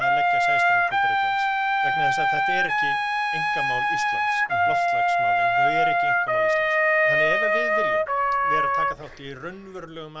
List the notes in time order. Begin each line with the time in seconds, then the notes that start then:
0.00 F5
0.91 G5
2.68 G#5
4.49 F5
6.26 D#5
8.06 C#5